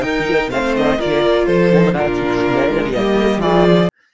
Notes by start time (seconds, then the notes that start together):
0.00 D#4 A#4 G5
0.49 A3 C4 C5 F5
0.76 D#5
0.98 A#3 F4 A#4 D5
1.45 F3 A4 C5
1.73 D#4
1.94 A#2 D4 F4 A#4
2.46 A#3
2.68 G#3
2.92 G3 A#3 G4 D#5
3.39 F3 F4 G#4 D5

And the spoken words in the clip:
Affiliate-Netzwerke schon relativ schnell reagiert haben.